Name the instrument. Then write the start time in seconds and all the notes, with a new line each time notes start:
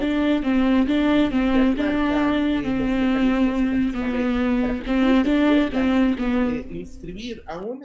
viola
0.00 D4
0.43 C4
0.87 D4
1.31 C4
1.76 D4
2.63 C4
3.93 B3
4.86 C4
5.25 D4
5.72 C4
6.18 B3